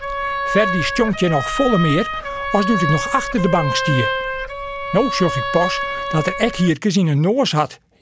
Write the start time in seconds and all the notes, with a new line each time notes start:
0.00 C#5
1.12 D#5
2.23 C#5
3.36 C5
4.48 C#5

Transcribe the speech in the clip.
Verdi stonk je nog volle meer, als doet ik nog achter de bank stier. Nou zag ik pas dat er ek hier in een noos had.